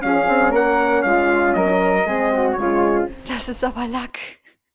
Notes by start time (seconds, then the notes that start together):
0.00 C#4 G#4 F5
0.28 C4
0.50 A#3 A#4 F#5
1.02 G#3 F4 F5
1.53 F#3 A#4 D#5
2.05 G#3 C4 G#4
2.33 F#4
2.52 C#3 G#3 C#5
2.59 F4